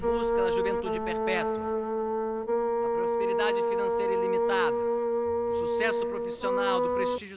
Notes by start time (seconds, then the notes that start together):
0.01 A#3
0.83 A3
2.45 A#3
6.40 B3